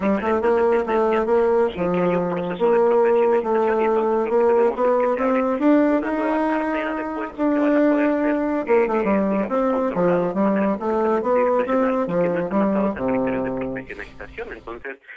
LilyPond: \new Staff \with { instrumentName = "bassoon" } { \time 4/4 \tempo 4 = 139 g8 a8 ais4 a4 ais4 | f2 ais2 | a2 ais4 b4 | c'4 d'4 dis'2~ |
dis'4 d'2. | ais8 a8 g4 c'4 f4 | g4 a4 b4 c'4 | f4 g4 c2 | }